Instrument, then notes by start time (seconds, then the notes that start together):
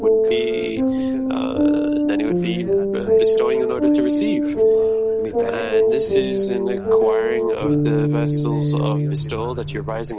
tuba
0.00 A3
0.76 C4
1.55 D4
2.28 F3
2.66 G3
3.05 A3
3.78 D4
4.55 A3
5.33 A#3
5.70 A3
6.09 G3
6.84 A3
7.61 D3